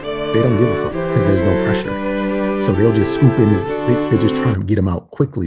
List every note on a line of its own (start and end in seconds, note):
0.00 0.91 D3
0.00 0.90 A3
0.00 0.94 D5
0.00 0.48 D5
0.48 0.92 F#4
0.90 1.37 E3
0.90 1.81 E4
0.90 1.38 G4
0.90 1.83 C5
1.38 1.84 F#3
1.38 1.84 A4
1.83 2.73 G3
1.83 2.73 D4
1.83 2.73 B4
1.83 2.28 B4
2.28 3.65 G4
2.73 3.63 C3
2.73 3.64 E4
2.73 4.54 A4
3.65 4.55 D3
3.65 4.11 D4
3.65 4.55 F#4
4.11 4.55 C4